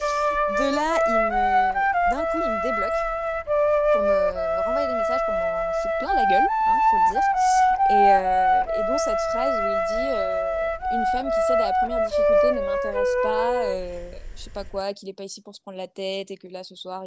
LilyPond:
\new Staff \with { instrumentName = "flute" } { \time 4/4 \tempo 4 = 139 d''2 e''4 fis''4 | g''8 f''8 e''2. | d''2 e''2~ | e''2 g''4 a''4~ |
a''8 g''8 fis''4 g''4 fis''4 | e''1~ | e''4 fis''4 e''4 fis''8 e''8 | d''4 cis''4 b'2 | }